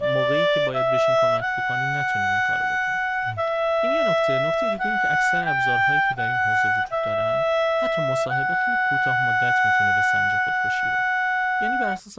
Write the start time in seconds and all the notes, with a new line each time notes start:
0.00 D5
0.73 E5
1.40 F#5
3.36 E5
4.78 F#5
5.44 G5
6.16 F#5
6.90 E5
8.27 F#5